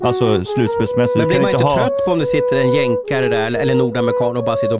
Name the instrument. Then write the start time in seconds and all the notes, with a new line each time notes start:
horn
0.01 F#4
0.45 G#4
0.65 A#4
0.85 B4
1.76 C#5
2.17 B4
3.03 G#4
3.52 A#4
3.91 B4
4.36 C#5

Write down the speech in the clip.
Alltså slutspelsmässigt. Men blir man inte ha... trött på om det sitter en jänkare där eller, eller nordamerikan och bara sitter och